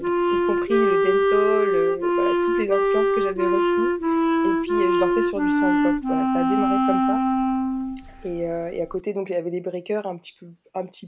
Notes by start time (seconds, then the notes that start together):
0.00 F4
0.67 G4
1.98 F4
2.67 G4
3.35 F4
3.98 E4
4.65 F4
5.34 D4
6.00 C4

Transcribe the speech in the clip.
y compris le dancehall, voilà, toutes les influences que j'avais reçues. Et puis je dansais sur du son hip-hop. Voilà, ça a démarré comme ça. Et, et, à côté, donc il y avait les breakers un petit peu, un petit